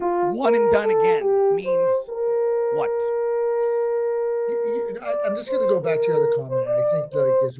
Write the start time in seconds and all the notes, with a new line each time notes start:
0.00 F4
0.43 A#4
0.82 A4
1.20 G4
1.64 C5
2.08 A#4
5.03 D5
5.46 C5
5.82 A#4
6.48 C5
6.66 D5
7.11 C5